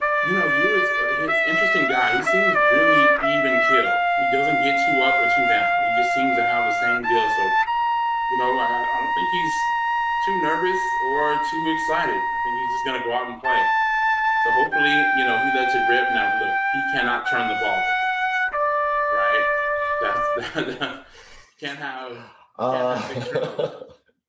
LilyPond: \new Staff \with { instrumentName = "trumpet" } { \time 4/4 \tempo 4 = 94 d''2 e''4 fis''8 e''8 | d''4 e''4 f''2~ | f''2. a''4 | ais''1~ |
ais''1~ | ais''4 a''2 g''4~ | g''2. fis''4~ | fis''4 d''2. | }